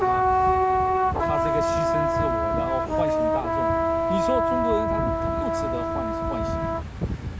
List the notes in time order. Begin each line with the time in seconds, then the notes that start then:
0.00 F#4
1.18 E4
2.88 D#4
3.42 E4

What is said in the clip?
他他这个牺牲自我，然后唤醒大众。你说中国人他不值得唤唤醒？